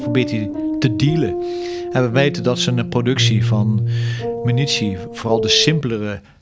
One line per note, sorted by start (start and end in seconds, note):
0.00 0.53 D4
0.53 1.05 D#4
1.05 2.11 F4
2.11 3.15 F3
3.15 4.19 A#2
4.19 5.24 A#3
5.27 5.80 A3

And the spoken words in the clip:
probeert hij te dealen. En we weten dat ze een productie van munitie, vooral de simpelere